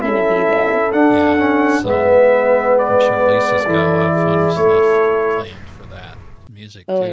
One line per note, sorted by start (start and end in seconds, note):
0.00 0.93 C#4
0.00 0.91 E4
0.00 1.82 A4
0.00 0.91 E5
0.92 1.37 D4
0.92 1.84 D4
0.92 1.83 F#5
1.37 1.82 C#4
1.82 3.66 G#3
1.82 3.64 B3
1.82 3.66 B4
1.88 2.78 E5
2.78 4.55 D5
3.65 4.56 E3
3.65 5.46 E4
3.65 4.11 A4
4.12 4.56 G#4
4.55 5.47 A3
4.55 5.47 A4
4.55 5.46 C#5